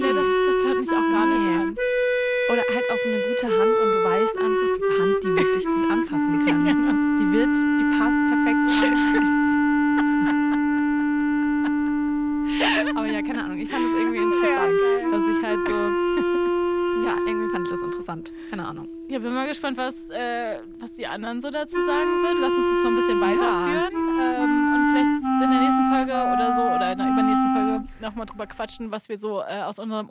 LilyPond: \new Staff \with { instrumentName = "clarinet" } { \time 4/4 \tempo 4 = 69 fis'4 e'4 b'2 | a'4 fis'8 g'8 fis'8 e'8 d'4~ | d'1~ | d'2.~ d'8. e'16~ |
e'16 f'8 g'8 e'8 f'2~ f'16~ | f'8. e'2.~ e'16~ | e'4 f'2~ f'8 e'8 | d'4 c'4 b4 c'4 | }